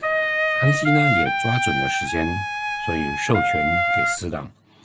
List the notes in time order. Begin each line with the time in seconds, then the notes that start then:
0.02 D#5
0.84 F5
1.25 G5
2.06 G#5
3.33 F5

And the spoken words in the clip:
康熙呢也抓准了时间，所以授权给施琅。